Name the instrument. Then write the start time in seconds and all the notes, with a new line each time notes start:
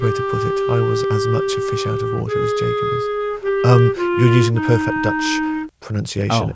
clarinet
0.00 G4
2.26 G#4
3.42 G4
3.95 F4
4.52 D#4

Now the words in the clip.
way to put it. I was as much a fish out of water as Jacob is. Um, you're using the perfect Dutch pronunciation,